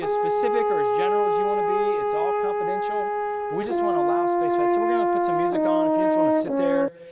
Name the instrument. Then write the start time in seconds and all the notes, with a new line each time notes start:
horn
0.01 G#4
3.69 F4
5.52 D#4
6.47 C#4